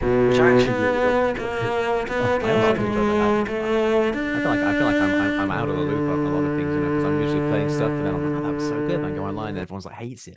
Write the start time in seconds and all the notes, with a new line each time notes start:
0.01 B2
0.66 B3
1.38 A#3
2.08 B3
2.40 A3
2.77 G#3
3.47 A3
4.13 D4
5.50 D3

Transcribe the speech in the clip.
Which I actually really loved, but who? Uh, I also enjoyed that. I, I feel like I feel like I'm I'm I'm out of the loop on a lot of things, you know, because I'm usually playing stuff and then I'm like, oh, that was so good. And I go online and everyone's like hates it.